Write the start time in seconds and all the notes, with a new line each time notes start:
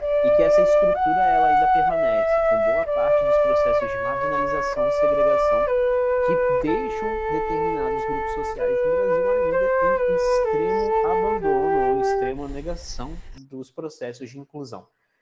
0.00 D5
0.94 F#5
1.90 E5
2.85 D5
3.79 C#5
4.75 D5
5.67 B4
6.66 A4
8.58 B4
9.52 C5
9.97 B4
10.44 A4
11.40 G4